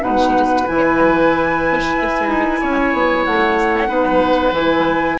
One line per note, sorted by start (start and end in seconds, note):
0.00 0.66 B2
0.00 0.65 D#4
0.00 2.60 B4
0.00 0.66 F#5
0.66 1.95 E3
0.66 3.87 E4
0.66 3.24 G#5
1.95 2.27 E4
2.27 2.59 D#4
2.60 2.93 C#4
2.60 3.88 C#5
2.93 3.25 B3
3.24 3.88 A3
3.24 4.53 F#5
3.87 4.52 B3
3.87 4.52 D#4
3.87 5.17 B4
4.52 5.16 E3
4.52 5.18 E4
4.52 5.18 G#5